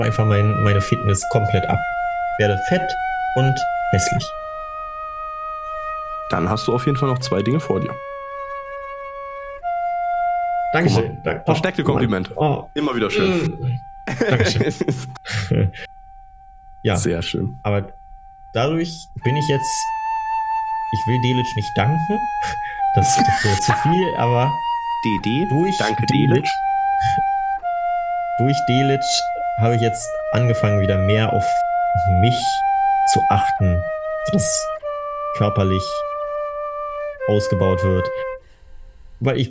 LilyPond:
\new Staff \with { instrumentName = "flute" } { \time 4/4 \tempo 4 = 50 dis''4 f''4 fis''4 f''8 dis''8~ | dis''2 cis''2 | f''4 g''2.~ | g''1 |
a''2 gis''4 g''8 gis''8 | ais''4 gis''4 g''4 f''4~ | f''4 dis''4 f''4 g''4 | dis''4 d''2 c''4 | }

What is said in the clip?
einfach mein, meine Fitness komplett ab. Werde fett und hässlich. Dann hast du auf jeden Fall noch zwei Dinge vor dir. Dankeschön. Dank- Versteckte oh. Komplimente. Oh. Immer wieder schön. Mm. Dankeschön. ja, Sehr schön. aber dadurch bin ich jetzt, ich will Delic nicht danken. Das, das wäre zu viel, aber DD. durch Danke, Delic, durch Delic habe ich jetzt angefangen, wieder mehr auf mich zu achten, dass körperlich ausgebaut wird. Weil ich